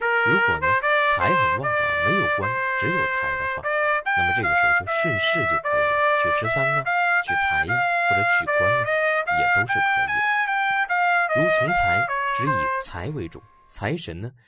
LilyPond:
\new Staff \with { instrumentName = "trumpet" } { \time 4/4 \tempo 4 = 149 ais'4. c''8 d''4 c''4 | d''2 c''2~ | c''4 d''4 g''4 f''4 | e''2 d''2 |
e''4 f''4 g''4 f''4~ | f''4 d''4 dis''4 f''4 | g''4 gis''4 g''4 f''4 | dis''4 f''4 cis''4 c''4 | }